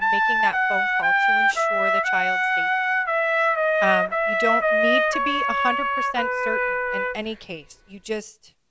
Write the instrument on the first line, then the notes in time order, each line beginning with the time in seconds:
trumpet
0.00 A5
0.52 F#5
1.02 G5
1.55 E5
2.03 F#5
3.06 E5
3.56 D#5
4.11 E5
4.61 D#5
5.12 C#5
6.15 B4